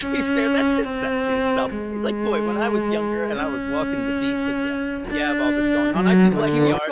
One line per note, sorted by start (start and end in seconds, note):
0.01 0.84 C#4
0.84 1.69 C4
1.71 3.35 G#3
3.35 5.04 C#4
5.10 5.94 D4
5.94 6.31 F#3
6.31 6.74 D3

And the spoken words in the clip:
He's there. That's his sexiest self. He's like, boy, when I was younger and I was walking the beat, but yeah, yeah, I have all this going on. I do Like, like, he looks art.